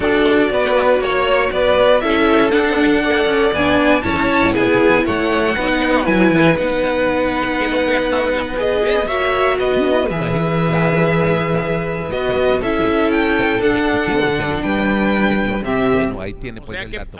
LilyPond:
<<
  \new Staff \with { instrumentName = "violin" } { \time 4/4 \tempo 4 = 119 d''2 cis''4 d''4 | e''4 fis''2 gis''4 | a''4 gis''4 fis''2 | gis''4 fis''2.~ |
fis''4 dis''4 e''4 dis''4 | e''1 | dis''4 e''4 g''4 fis''4~ | fis''4 g''2 e''4 | }
  \new Staff \with { instrumentName = "violin" } { \time 4/4 a'4 b'4 cis''4 b'4 | a'2 d''2 | cis''4 gis'4 cis''4 b'4~ | b'1~ |
b'2 cis''4 b'4~ | b'1~ | b'4 a'2.~ | a'4 b'2 g'4 | }
  \new Staff \with { instrumentName = "viola" } { \time 4/4 fis'1 | e'4 d'4 a'4 d'4 | e'2. dis'4 | e'4 dis'2.~ |
dis'4 gis'4 fis'2 | gis'1 | fis'4 e'2 d'4~ | d'2. c'4 | }
  \new Staff \with { instrumentName = "cello" } { \time 4/4 d'4 b4 ais4 b4 | cis'4 d'4. cis'8 b4 | cis'4 b4 a4 b4 | fis8 e8 b2.~ |
b2 ais4 b4 | e1 | b4 cis'2 d'4 | d4 g2 c4 | }
>>